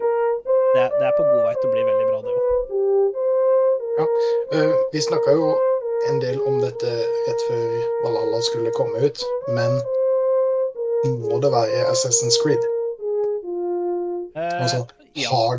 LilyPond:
\new Staff \with { instrumentName = "horn" } { \time 4/4 \tempo 4 = 134 ais'4 c''4 d''4. c''8~ | c''4 b'4 g'4 c''4~ | c''8 ais'4. c''4 ais'4 | c''4 ais'4 gis'4 ais'4~ |
ais'1~ | ais'8 b'8 cis''4 c''2 | ais'4 gis'8 ais'8 c''4 ais'4~ | ais'4 gis'4 f'2 | }